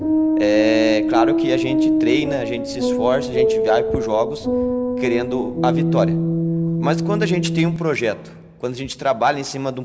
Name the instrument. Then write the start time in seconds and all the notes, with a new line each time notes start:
tuba
0.00 D#4
1.10 E4
1.65 D#4
2.23 C#4
2.78 B3
3.32 A3
4.44 B3
5.54 E3